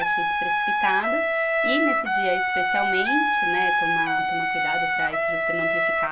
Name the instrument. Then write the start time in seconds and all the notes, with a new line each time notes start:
trumpet
0.00 G#5
1.03 E5
2.05 F#5
3.06 G#5
4.07 F#5
5.11 E5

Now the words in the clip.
atitudes precipitadas. E nesse dia especialmente, né, tomar, tomar cuidado para esse Júpiter não amplificar